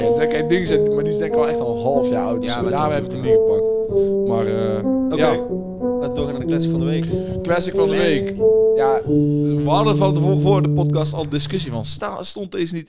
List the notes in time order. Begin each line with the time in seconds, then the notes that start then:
0.00 A#3
0.65 G#3
1.29 A#3
1.92 B3
2.59 F#3
3.24 A3
3.89 G3
4.83 C4
5.17 B3
5.49 F#3
5.80 B3
6.43 E3
7.09 F#3
7.72 G3
8.38 A3
9.06 D3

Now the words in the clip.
Ja, ja, kijk, dingen zijn, maar die is denk ik al echt al een half jaar oud. Ja, zo. Daarom heb ik hem niet gepakt. Maar eh, Oké. ja, Laten we doorgaan naar de classic van de week. classic van de week. Ja, we hadden van de, voor- voor de podcast al discussie van, sta, stond deze niet